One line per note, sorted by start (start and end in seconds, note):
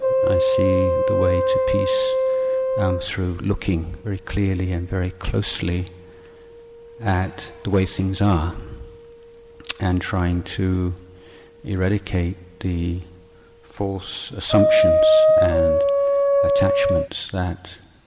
0.00 3.10 C5
3.11 14.49 A#4
14.49 15.51 D#5
15.51 17.06 C#5